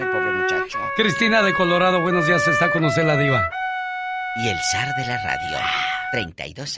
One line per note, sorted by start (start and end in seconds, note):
0.00 0.68 F#4
0.72 2.09 C#5
2.09 2.79 D5
2.81 3.51 E5
3.51 6.29 F#5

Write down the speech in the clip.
el pobre muchacho. Cristina de Colorado, buenos días. Está con usted la diva. Y el zar de la radio. 32